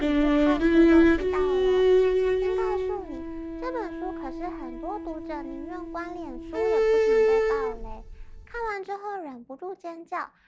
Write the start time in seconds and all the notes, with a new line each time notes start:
0.00 D4
0.59 E4
1.19 F#4
2.97 E4
6.54 A4